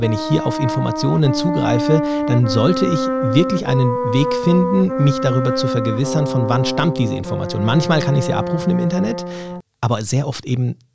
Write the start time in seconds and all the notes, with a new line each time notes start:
0.00 D#4
1.23 D4
2.41 C4
3.64 B3
4.87 C4
6.00 C3
7.23 F3